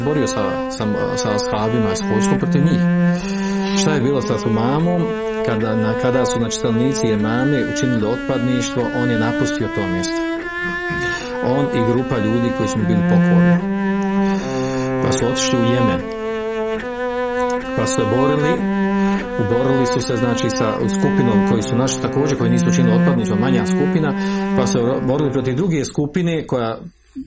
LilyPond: \new Staff \with { instrumentName = "cello" } { \time 4/4 \tempo 4 = 75 c'4 b4 a8 g8 f4 | g4 gis4 a4 b4 | a4 d'4 cis'4 d'4 | e'4 f'4 b4 c'4 |
f4 g4 c4 c'4 | a4 b4 c'4 b16 g8. | b4 c'4 g4 c4 | f4 fis4 g4 c4 | }